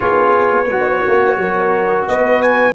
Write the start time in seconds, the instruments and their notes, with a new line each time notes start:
0.00 tuba B3, trombone F4, horn G#4, trumpet C#5
0.70 horn F#4, trombone F#4
1.07 tuba A#3
1.37 tuba F#3, horn A#4
2.07 tuba B3, horn B4, trumpet D#5
2.42 trumpet G#5